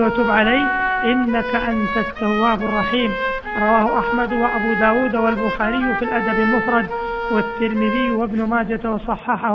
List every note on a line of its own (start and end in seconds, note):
0.00 0.41 A#4
0.41 1.27 F#4
1.27 1.70 B4
1.70 2.13 C#5
2.15 2.58 D#5
2.59 2.97 C#5
2.97 3.41 C5
3.44 3.85 G#4
3.85 4.28 A#4
4.28 5.14 G#4
5.14 5.35 A#4
5.35 5.57 C5
5.61 5.80 F4
5.80 6.02 G4
6.03 6.88 A4
6.88 7.74 A#4
7.74 8.17 C5